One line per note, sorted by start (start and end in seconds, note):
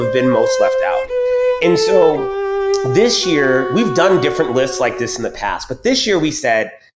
0.00 1.07 C5
1.09 1.61 B4
1.61 2.14 A4
2.15 3.20 G4
3.20 5.35 F#4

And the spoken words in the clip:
have been most left out. And so this year, we've done different lists like this in the past, but this year we said,